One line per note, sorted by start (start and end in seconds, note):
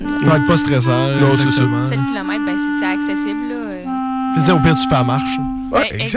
0.02 0.81 D4
0.81 1.08 E4
1.10 1.91 D4
1.91 2.18 C#4
2.20 3.81 D4
3.81 5.84 C4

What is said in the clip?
Là. Être pas stressant. Non, c'est ça. exactement. 7 km, ben, c'est accessible, là. euh, tu sais, au pire, tu fais la marche. Ouais, Ouais, exact.